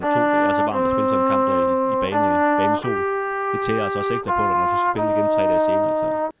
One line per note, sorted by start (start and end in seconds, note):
0.02 0.71 D4
0.71 2.11 C4
2.11 2.81 D4
2.82 4.24 G4
4.27 4.96 F4
4.96 6.31 D#4